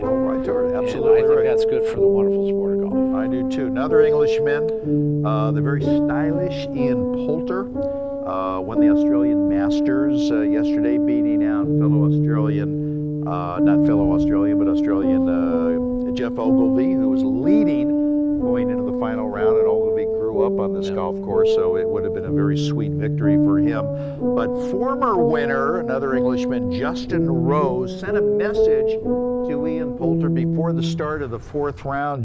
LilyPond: \new Staff \with { instrumentName = "tuba" } { \time 4/4 \tempo 4 = 62 c'8 b8 a4 g4 c'4 | a4 d4 d'8 cis'8 b4 | cis'4 d'2. | d2 d'4. c'8 |
b4 c'4 d'4 b4 | a4 g4 a4 d4 | d'8 cis'8 b4 ais4 b4 | e8 fis8 gis8 a8 b4 e4 | }